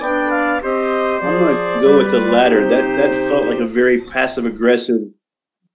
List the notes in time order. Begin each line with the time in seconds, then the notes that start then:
0.00 B3 D4 D5 G5
0.30 F5
0.61 C4 G4 C5 D#5
1.20 F3 G#4 D5
1.84 G3 G4 B4
2.13 F4
2.43 C3 D#4 G4 C5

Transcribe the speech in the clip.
I want. I'm going to go with the latter. That that felt like a very passive aggressive